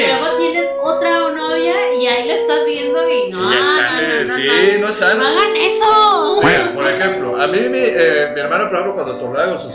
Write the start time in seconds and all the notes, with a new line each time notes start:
0.00 A#4
0.27 B4
0.55 C#5
1.39 B4
2.21 A#4
2.76 B4
3.29 F#4
3.86 E4
4.16 F#4
4.39 G#4
4.95 A4
6.04 G#4
6.62 F#4